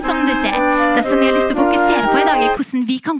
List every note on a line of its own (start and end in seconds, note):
0.00 0.50 C4
0.00 0.51 D#4
0.00 0.50 C5
0.00 0.50 G#5
0.50 1.02 B3
0.50 1.05 D4
0.50 1.01 D5
0.50 0.76 G5
0.78 1.01 F5
1.01 1.51 C4
1.01 1.52 G4
1.01 1.56 C5
1.01 1.53 D#5
1.51 2.03 D4
1.51 2.04 F4
1.51 2.31 A#4
1.51 1.93 F5
1.93 2.04 G#5
2.04 2.55 D#4
2.04 2.30 G4
2.04 2.55 G5
2.31 2.57 G#4
2.31 2.57 C5